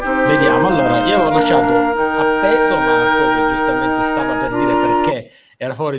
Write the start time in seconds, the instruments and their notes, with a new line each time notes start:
0.00 bassoon C4, clarinet D#4, oboe G4
0.06 flute C5
0.38 bassoon A#3
0.66 bassoon G#3, oboe C5, flute F5
1.30 bassoon A#3, clarinet D4, oboe A#4
1.93 bassoon D#3, clarinet D#4, flute G5
3.84 bassoon D#4
4.16 flute G#5
4.50 bassoon D4, clarinet F4, flute A#5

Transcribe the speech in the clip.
Vediamo, allora io avevo lasciato appeso Marco che giustamente stava per dire perché era fuori